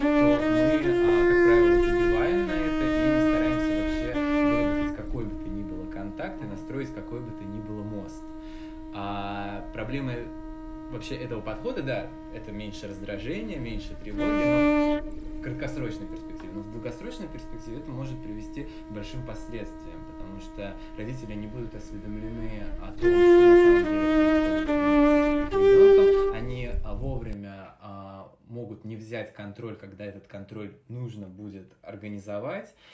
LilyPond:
\new Staff \with { instrumentName = "viola" } { \time 4/4 \tempo 4 = 73 d'8 dis'8 f'2 dis'4~ | dis'4 d'4 dis'2~ | dis'1~ | dis'1~ |
dis'4~ dis'16 d'4 dis'4.~ dis'16~ | dis'1~ | dis'1 | f'4 dis'4 d'4 g'4 | }